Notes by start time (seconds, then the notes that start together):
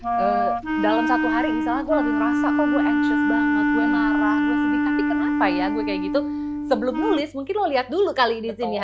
0.00 A#3
0.63 D#4
1.85 D4
6.90 D#4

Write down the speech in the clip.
Eh, dalam satu hari misalnya gue lagi ngerasa kok gue anxious banget, gue Mm. marah, gue sedih. Tapi kenapa ya gue kayak gitu? Sebelum nulis mungkin lo lihat dulu kali di sini Betul.